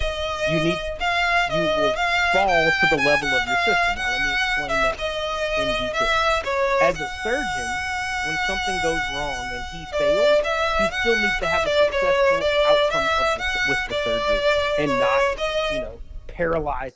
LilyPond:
\new Staff \with { instrumentName = "violin" } { \time 4/4 \tempo 4 = 121 dis''2 f''4 dis''4 | f''4 g''4 gis''8 fis''8 f''4 | fis''4. e''8 dis''2 | e''4 cis''4 fis''2~ |
fis''1 | d''4 e''4 fis''4 e''8 d''8 | cis''4 d''4 e''4 fis''4 | d''2 cis''4 dis''4 | }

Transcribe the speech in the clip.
you need you will fall to the level of your system. Now let me explain that in detail. As a surgeon, when something goes wrong and he fails, he still needs to have a successful outcome of the with the surgery and not, you know, paralyze